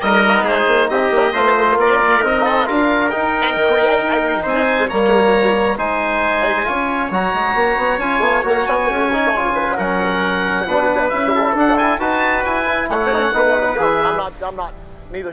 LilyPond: <<
  \new Staff \with { instrumentName = "oboe" } { \time 4/4 \tempo 4 = 135 dis''4 c''4 dis''2 | d''4 dis''4 f''4 g''4~ | g''2 gis''4 ais''4~ | ais''4 gis''2. |
ais''2 gis''4 ais''8 gis''8~ | gis''2 fis''2~ | fis''4 e''4 fis''8 gis''8 a''4 | gis''4 fis''2 e''4 | }
  \new Staff \with { instrumentName = "trumpet" } { \time 4/4 ais'4 gis'4 g'4 c''4 | ais'4. a'8 ais'2~ | ais'2 c''4 cis''4~ | cis''4 c''2 cis''4~ |
cis''1~ | cis''4. b'8 ais'2 | b'4. a'4. b'4~ | b'4 cis''4 b'2 | }
  \new Staff \with { instrumentName = "trombone" } { \time 4/4 dis'2. f'4~ | f'4 dis'4 f'4 dis'4~ | dis'2. ais4~ | ais4 dis'2 f'4 |
fis'2 f'4 fis'4~ | fis'8 dis'8 f'4 cis'2 | d'4 e'4 d'8 e'8 fis'4~ | fis'8 e'4 dis'16 cis'16 dis'4 gis'4 | }
  \new Staff \with { instrumentName = "bassoon" } { \time 4/4 g4 gis8 ais8 c'8 ais8 a4 | ais4 c'4 d'4 dis'4 | dis4 dis'4 c'4 g4~ | g4 gis2 cis'4 |
fis8 gis8 ais8 b8 cis'8 b8 ais8 b8 | cis'4 cis4 fis2 | b4 cis'4 d'4 dis'4 | e'4 a4 b4 e4 | }
>>